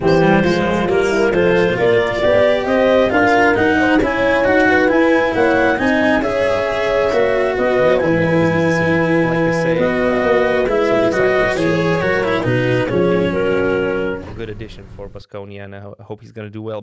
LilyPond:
<<
  \new Staff \with { instrumentName = "clarinet" } { \time 4/4 \tempo 4 = 135 c''2 ais'4 c''4 | d''2 dis''4 f''4 | fis''4 gis''4 fis''4 gis''4 | fis''4 gis''4 e''2~ |
e''4 dis''4 gis''2~ | gis''2 dis''2 | e''4 dis''4 cis''2 | b'4 cis''4 ais'2 | }
  \new Staff \with { instrumentName = "horn" } { \time 4/4 g'4 f'4. e'8 a'4 | ais'4 d''4 c''4 ais'4~ | ais'8 c''8 cis''4. b'4. | cis''4 dis''4 cis''2~ |
cis''4 b'2.~ | b'1~ | b'2. ais'4 | fis'4 gis'4 fis'2 | }
  \new Staff \with { instrumentName = "cello" } { \time 4/4 c'8 g8 gis4 ais4 f'4~ | f'4 g'2 f'4 | dis'4 e'4 fis'4 e'4~ | e'4 dis'4 gis'2 |
fis'2 e'2~ | e'2 fis'2 | e'4 fis'4 gis'4 fis'8 e'8 | dis'4 cis'2. | }
  \new Staff \with { instrumentName = "tuba" } { \time 4/4 e4 f4 g4 f4 | ais4 b4 c'4 d'4 | dis'4 cis'4 dis'4 e'4 | ais4 c'4 cis'2 |
ais4 b4 e2~ | e2 b4 ais4 | gis4 fis4 e4 fis4 | b,4 f4 fis2 | }
>>